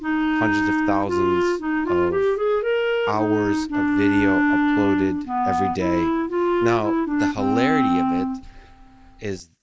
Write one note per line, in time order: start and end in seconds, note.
0.00 1.04 D#4
1.06 1.59 F4
1.59 1.85 D#4
1.85 2.11 F4
2.11 2.36 G4
2.36 2.62 G#4
2.62 3.14 A#4
3.14 3.66 D#4
3.69 5.25 D4
5.25 5.77 B3
5.77 6.28 E4
6.28 6.81 F4
6.81 7.06 E4
7.06 7.32 D4
7.35 8.40 C4